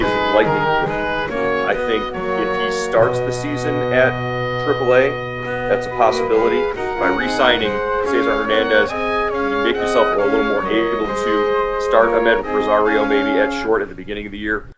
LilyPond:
<<
  \new Staff \with { instrumentName = "oboe" } { \time 4/4 \tempo 4 = 140 b'4 ais'4 b'4 cis''4 | dis''4 cis''2 dis''4~ | dis''1~ | dis''2~ dis''8. f''4 fis''16~ |
fis''2~ fis''8. f''4 fis''16~ | fis''8. gis''4 f''4 fis''4 f''16~ | f''8. dis''2.~ dis''16 | cis''4 dis''4 f''2 | }
  \new Staff \with { instrumentName = "flute" } { \time 4/4 gis'4. g'8 gis'4 fis'4~ | fis'1~ | fis'1~ | fis'4.~ fis'16 b'2 ais'16~ |
ais'8. gis'8 ais'8 c''4 cis''4~ cis''16~ | cis''8. dis''4 cis''4 dis''4 cis''16~ | cis''4.~ cis''16 c''2~ c''16 | ais'4 gis'2. | }
  \new Staff \with { instrumentName = "horn" } { \time 4/4 dis'2. cis'4 | b4 ais2 b4~ | b1~ | b4.~ b16 fis'4 gis'4 fis'16~ |
fis'16 f'8 dis'4 gis'2 ais'16~ | ais'8. gis'2.~ gis'16~ | gis'8. ais'4 gis'2~ gis'16 | f'4 dis'4 cis'2 | }
  \new Staff \with { instrumentName = "double bass" } { \time 4/4 gis4 dis4 gis4 ais4 | b4 fis2 b,4~ | b,1~ | b,8. b4. ais8 gis4 dis'16~ |
dis'16 cis'8 c'8 ais8 gis4 cis'4 c'16~ | c'16 ais8 c'4 cis'4 c'4 cis'16~ | cis'8. fis4 gis2~ gis16 | ais4 c'4 cis'2 | }
>>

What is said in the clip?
is lightning quick. I think if he starts the season at AAA, that's a possibility. By re-signing Cesar Hernandez, you make yourself a little more able to start Amed Rosario maybe at short at the beginning of the year,